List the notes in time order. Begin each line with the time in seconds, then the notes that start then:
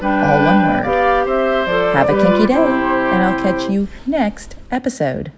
0.00 G3 D4 B4 G5
0.82 B3 G4 D5 F5
1.25 C4 C5 E5
1.66 F3 A4 D5
2.07 G3 G4 B4
2.27 F4
2.49 C3 E4 G4 C5